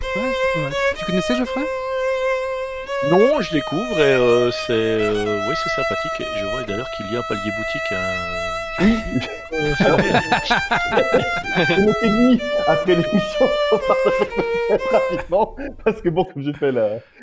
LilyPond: \new Staff \with { instrumentName = "violin" } { \time 4/4 \tempo 4 = 126 c''4. cis''8 dis''4 c''4~ | c''2 cis''4 dis''4~ | dis''2~ dis''8 e''16 fis''16 e''4~ | e''4 dis''4 e''2~ |
e''1 | g''4 a''4 g''8 f''8 e''8 f''8 | g''4 e''4 d''4 dis''4 | d''4 c''4 ais'4 c''4 | }